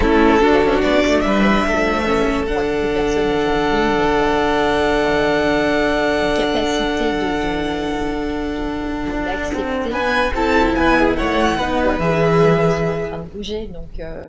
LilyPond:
<<
  \new Staff \with { instrumentName = "violin" } { \time 4/4 \tempo 4 = 145 a'2 d''4 e''4~ | e''2 fis''2~ | fis''1~ | fis''1~ |
fis''1~ | fis''1 | gis''4 a''4 gis''4 fis''4~ | fis''4 e''2. | }
  \new Staff \with { instrumentName = "violin" } { \time 4/4 e'4 fis'2 b'4 | a'1~ | a'1~ | a'1~ |
a'1~ | a'1 | b'4 a'4 b'8 gis'8 cis''4 | b'1 | }
  \new Staff \with { instrumentName = "viola" } { \time 4/4 cis'4 d'2.~ | d'4 cis'4 d'2~ | d'1~ | d'1~ |
d'1~ | d'1~ | d'4 e'2. | dis'4 gis'2. | }
  \new Staff \with { instrumentName = "cello" } { \time 4/4 a4 d'8 cis'8 b8 a8 g4 | a2 d2~ | d1~ | d1~ |
d1~ | d2 d'4 c'4 | b4 c'4 b4 a4 | b4 e2. | }
>>